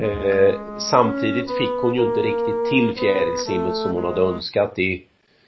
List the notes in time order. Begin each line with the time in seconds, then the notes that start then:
0.00 G#3
0.96 C#4
1.46 B3
1.95 A#3
2.96 B3
3.45 A3
3.94 G#3